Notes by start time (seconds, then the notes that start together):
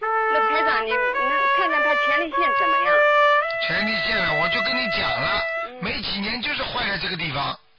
0.01 A4
0.90 B4
1.13 C#5
1.68 D5
2.31 C#5
2.84 D5
3.41 E5